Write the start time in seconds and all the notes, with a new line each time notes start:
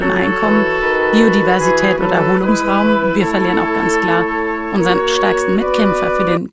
0.00 F#3 F#4 A4 C#5
0.41 E3
0.80 D#3 B4
1.59 E3 G#4
2.00 F#3 A4
2.41 G#3 E4 B4
2.80 E3
3.19 A3 A4 C#5
4.76 A#3 C#5
4.83 F#4
5.59 B3 B4 D5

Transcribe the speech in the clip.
und Einkommen, Biodiversität oder Erholungsraum. Wir verlieren auch ganz klar unseren stärksten Mitkämpfer für den